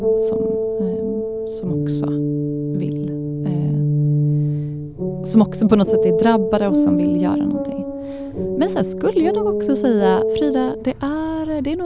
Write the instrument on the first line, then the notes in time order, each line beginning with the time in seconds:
tuba
0.00 A3
1.66 D3
4.98 F#3
5.85 A3
6.67 D4
7.50 C#4
8.36 F#3
9.19 G#3
9.98 A3